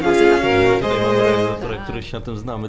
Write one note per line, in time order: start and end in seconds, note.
0.00 0.80 C#4
0.00 0.40 F4
0.00 0.43 G#4
0.00 0.81 F5
0.40 0.80 F#4
0.40 0.81 A#4
0.81 1.62 G#3
0.81 1.62 G#4
0.81 1.61 C5
0.81 1.61 D#5